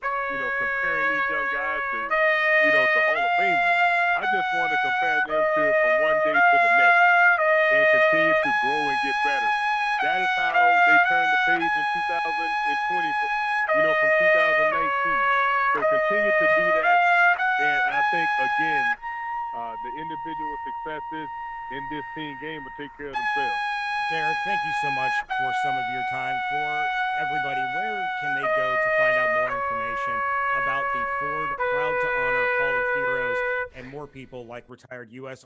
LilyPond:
\new Staff \with { instrumentName = "trumpet" } { \time 4/4 \tempo 4 = 57 cis''2 dis''4 f''4 | fis''4 dis''4 f''4 dis''4 | gis''4. fis''8 f''8 fis''8 gis''4~ | gis''4 dis''4 cis''4 dis''4 |
f''8 fis''8 gis''4 ais''2~ | ais''2 gis''2 | fis''2. dis''4 | cis''2 b'2 | }